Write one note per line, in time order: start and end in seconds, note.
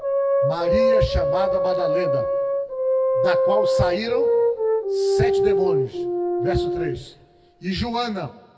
0.00 0.54 C#5
0.56 1.07 C5
1.07 2.68 C#5
2.69 4.03 C5
4.03 4.56 A#4
4.56 4.81 A4
4.81 5.89 G4
5.93 7.00 F4